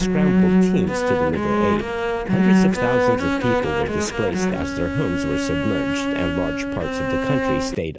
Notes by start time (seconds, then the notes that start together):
0.00 F#3
0.88 B3
1.35 G#3
1.80 A#3
2.28 F#3
2.74 B3
3.19 C#4
3.41 B3
3.63 A#3
3.87 G#3
4.10 A#3
4.33 F#3
4.52 C#4
6.81 C4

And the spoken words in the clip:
scrambled teams to deliver aid. Hundreds of thousands of people were displaced as their homes were submerged and large parts of the country stayed